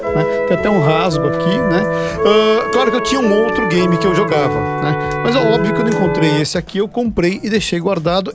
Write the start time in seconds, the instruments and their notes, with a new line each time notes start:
0.00 tuba G#3, trombone E4, horn B4, trumpet E5
0.56 tuba F#3, horn A4
1.06 tuba E3, horn B4, trumpet D5
2.14 tuba A3, horn A4, trumpet C#5
2.71 tuba G#3
3.20 tuba F#3, trombone D4, trumpet D5
3.77 tuba E3, trombone E4, trumpet C#5
4.28 tuba D3, trombone F#4, trumpet B4
5.35 tuba E3, trombone E4, horn G#4
5.90 trombone D4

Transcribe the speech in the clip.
Né? Tem até um rasgo aqui, né? Uh, claro que eu tinha um outro game que eu jogava, né? Mas é óbvio que eu não encontrei esse aqui, eu comprei e deixei guardado.